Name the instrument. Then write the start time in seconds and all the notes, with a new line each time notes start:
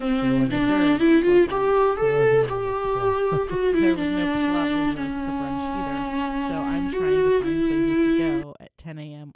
viola
0.00 C4
0.50 D4
0.99 E4
1.22 F4
1.50 G4
1.96 A4
2.49 G4
3.49 F#4
3.74 E4
3.96 D4
4.96 C#4
6.92 F#4
7.43 E4